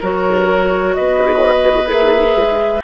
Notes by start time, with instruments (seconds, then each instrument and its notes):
0.00 bassoon F#3, clarinet F#4, oboe A#4, flute C#5
0.94 bassoon B3, oboe B4, flute D#5
1.86 bassoon A#3, clarinet G#4, flute E5
2.36 bassoon G#3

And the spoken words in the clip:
eh, de rigor hacer lo que es Ledicia, que es